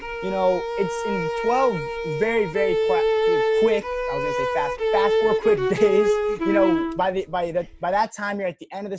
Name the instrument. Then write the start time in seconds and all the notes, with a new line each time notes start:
violin
0.00 A#4
2.53 A4
3.82 B4
4.78 A4
5.42 G#4
5.57 F#4
5.76 G#4
6.39 E4